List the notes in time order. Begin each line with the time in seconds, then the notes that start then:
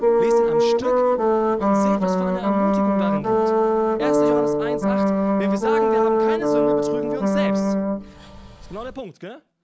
0.00 A#3
0.81 B3
1.17 A3
1.59 G3
1.99 F#3
2.41 G3
3.23 A3
3.98 D3
4.80 G3
5.60 A3
6.39 D3
7.19 G3